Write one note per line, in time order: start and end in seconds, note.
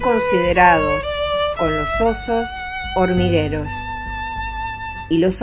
0.00 0.51 B4
0.54 1.02 C#5
1.02 1.54 D5
1.56 2.05 E5
2.05 3.60 F#5
3.63 5.18 A5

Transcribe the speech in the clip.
considerados con los osos hormigueros y los